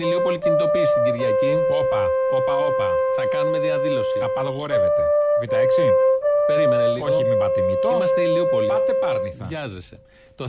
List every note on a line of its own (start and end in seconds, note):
0.00 0.39 C5
0.41 1.18 D5
1.18 4.69 C5
4.69 5.47 D5
5.47 6.21 C5
6.21 6.99 D5
7.04 9.38 C5